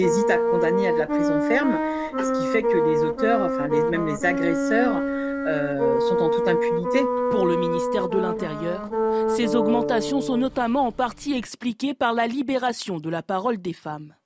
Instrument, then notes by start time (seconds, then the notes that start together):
bassoon
0.00 A#3
1.08 D4
1.60 D#4
2.11 C4
2.61 A#3
3.16 C4
3.68 A#3
3.92 G#3
4.19 C#4
5.78 A#3
6.81 B3
8.08 A3
8.38 G#3
8.90 A3
9.39 D3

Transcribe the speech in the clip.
hésitent à condamner à de la prison ferme, ce qui fait que les auteurs, enfin même les agresseurs, euh, sont en toute impunité. Pour le ministère de l'Intérieur, ces augmentations sont notamment en partie expliquées par la libération de la parole des femmes.